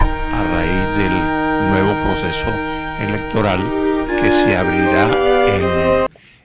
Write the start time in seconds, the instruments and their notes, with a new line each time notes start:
0.00 cello D#3, viola D#4, violin A#4 G5
3.55 cello D#4, viola G4
4.06 cello D4, viola F4, violin G#5
4.58 cello D#4, viola G4, violin G5
4.83 violin C5
5.07 cello B3, violin D5 F5
5.60 cello C4, violin C5 D#5